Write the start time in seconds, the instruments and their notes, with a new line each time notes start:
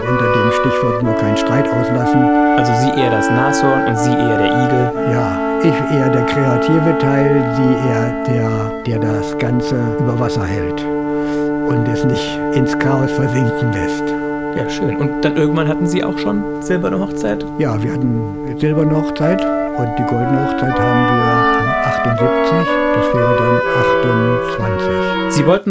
0.00 bassoon B3, clarinet F#4, oboe B4, flute D5
0.98 bassoon C#4, clarinet E4, oboe A4, flute E5
1.98 bassoon D4, clarinet D4, flute F#5
2.94 bassoon C#4, clarinet E4, flute G5
3.93 bassoon D4, clarinet D4, flute F#5
4.90 bassoon A3, clarinet C#4, flute E5
8.85 bassoon D3, clarinet D4, flute F#5
18.68 bassoon D4
19.19 flute E5
19.72 flute F#5
20.18 bassoon C#4, clarinet E4
20.67 bassoon B3, clarinet D4, oboe D5
21.16 bassoon A3, clarinet C#4
21.64 bassoon G#3, clarinet B3, flute E5
22.17 bassoon A#3, clarinet C#4, oboe C#5
22.64 bassoon B3, clarinet D4, flute D5
23.12 clarinet F#4, oboe B4
23.61 bassoon E3, clarinet G4, flute C#5
24.58 bassoon F#3, clarinet F#4, oboe A#4
25.09 clarinet E4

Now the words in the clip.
unter dem Stichwort nur kein Streit auslassen. Also Sie eher das Nashorn und Sie eher der Igel. Ja, ich eher der kreative Teil, sie eher der, der das Ganze über Wasser hält und es nicht ins Chaos versinken lässt. Ja, schön. Und dann irgendwann hatten Sie auch schon silberne Hochzeit? Ja, wir hatten silberne Hochzeit und die goldene Hochzeit haben wir ne, 78. Das wäre dann 28. Sie wollten